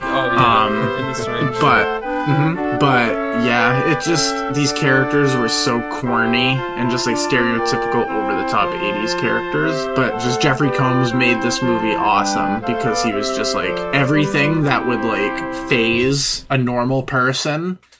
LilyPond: <<
  \new Staff \with { instrumentName = "flute" } { \time 4/4 \tempo 4 = 119 c''8 d''8 e''2~ e''8 fis''8 | g''4 fis''4 e''4 g''4~ | g''4 fis''2. | g''4 a''2 g''4~ |
g''4 a''2 e''4 | fis''4 g''2 a''4 | g''4 f''4 e''4 d''4~ | d''4 c''2. | }
  \new Staff \with { instrumentName = "oboe" } { \time 4/4 g'4 c''4. d''8 c''4 | b'4 a'8 b'8 cis''4 d''4 | e''4 d''2. | c''2 d''2 |
c''1~ | c''4 d''4 c''2 | b'4 c''8 d''8 e''8 c''4. | b'4 g'2. | }
  \new Staff \with { instrumentName = "clarinet" } { \time 4/4 e'8 f'8 g'4 a'2 | d'8 e'8 fis'8 g'8 a'4 b'4 | a'1 | g'4 f'2. |
e'4 f'2 g'4 | a'4 g'8 f'8 e'4 f'8 e'8 | d'4 a'4 g'4 a'4 | g'8 f'8 e'2. | }
  \new Staff \with { instrumentName = "bassoon" } { \time 4/4 c4 c'8 b8 a8 gis8 a4 | b8 cis'8 d'4 cis'4 b4 | cis'4 d'2. | e'4 f'8 e'8 d'8 c'8 ais4 |
c'4 f2 c'4 | a4 b4 c'4 f4 | g4 a8 b8 c'4 f4 | g4 c2. | }
>>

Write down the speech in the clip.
Oh yeah, Um, in the syringe. But hmm but yeah, it just these characters were so corny and just like stereotypical over the top 80s characters. But just Jeffrey Combs made this movie awesome because he was just like everything that would like phase a normal person.